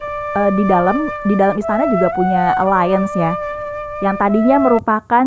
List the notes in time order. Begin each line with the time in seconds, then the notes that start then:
0.00 D5
1.60 E5
2.12 F#5
2.64 D5
4.26 E5